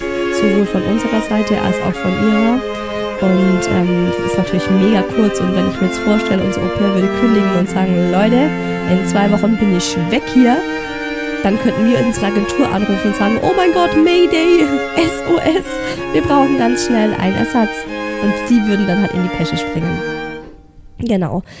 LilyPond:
<<
  \new Staff \with { instrumentName = "violin" } { \time 4/4 \tempo 4 = 94 cis''4 dis''2 f''4 | dis''4 f''4 d''2 | dis''4 f''4 d''4 e''4 | f''1 |
g''2 gis''2 | g''4 gis''4 f''2~ | f''8 fis''8 gis''2 g''4 | gis''4 g''4 f''4 g''4 | }
  \new Staff \with { instrumentName = "violin" } { \time 4/4 gis'4. ais'8 c''4 cis''4 | c''2 ais'4 g'4~ | g'4 f'2 g'4 | a'2. ais'4~ |
ais'2 c''4 cis''4 | dis''8 cis''8 c''4 cis''2~ | cis''8 c''8 cis''4 ais'2 | c''4 ais'2. | }
  \new Staff \with { instrumentName = "viola" } { \time 4/4 f'4 dis'4 gis'2~ | gis'4 f'2 d'4 | c'2 ais2 | c'2. d'4 |
dis'2. f'4 | dis'4 gis'2. | cis'8 dis'8 f'2 dis'4~ | dis'2 d'4 ais4 | }
  \new Staff \with { instrumentName = "cello" } { \time 4/4 cis'4 c'4 gis4 cis'4 | gis4 a4 ais4 b4 | c'4 a4 ais4 g4 | f2. ais4 |
dis'4 d'4 c'4 ais4 | c'4 ais8 gis8 cis'2~ | cis'4 cis4 d'4 dis'4 | gis4 ais2 dis4 | }
>>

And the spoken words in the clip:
sowohl von unserer Seite als auch von ihrer. Und ähm, das ist natürlich mega kurz. Und wenn ich mir jetzt vorstelle, unser Au-pair würde kündigen und sagen, Leute, in zwei Wochen bin ich weg hier, dann könnten wir unsere Agentur anrufen und sagen, oh mein Gott, Mayday, SOS, wir brauchen ganz schnell einen Ersatz. Und die würden dann halt in die Pesche springen. Genau.